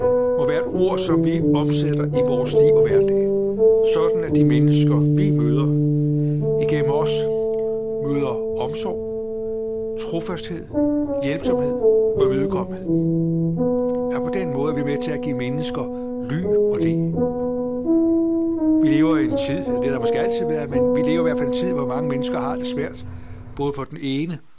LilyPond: \new Staff \with { instrumentName = "tuba" } { \time 4/4 \tempo 4 = 84 b4 fis8 e8 d4 b8 a8 | g4 a4 d2~ | d4 a2.~ | a2. d'8 cis'8 |
b8 a8 g8 fis8 e4 b4~ | b2. gis8 e8 | b4 e'4 dis'4 cis'8 b8 | ais4 b2. | }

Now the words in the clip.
må være et ord, som vi omsætter i vores liv og hverdag. Sådan at de mennesker, vi møder, igennem os, møder omsorg, trofasthed, hjælpsomhed og imødekommenhed. Er på den måde er vi med til at give mennesker ly og læ. Vi lever i en tid, det er der måske altid været, men vi lever i hvert fald en tid, hvor mange mennesker har det svært, både på den ene